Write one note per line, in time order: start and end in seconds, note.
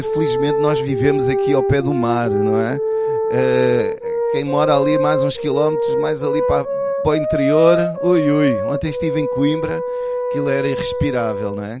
0.00 0.88 A4
0.88 1.76 G4
1.78 2.22 F4
2.22 2.66 G4
2.67 3.99 A4
4.00 4.44 A#4
4.46 5.34 C5
5.35 6.19 A#4
6.19 6.63 B4
6.63 7.07 C#5
7.08 7.95 D#5
7.95 8.83 C#5
8.84 11.70 B4